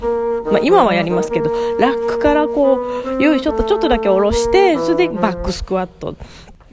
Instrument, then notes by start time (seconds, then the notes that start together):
bassoon
0.00 A#3
0.44 D#3
0.67 F3
0.85 G3
1.09 D#3
1.28 A#3
2.61 B3
3.02 C4
3.46 A3
4.29 A#3
4.72 E3
5.13 F3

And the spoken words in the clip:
まあ、今はやりますけどラックからこうよいしょっとちょっとだけ下ろしてそれでバックスクワット。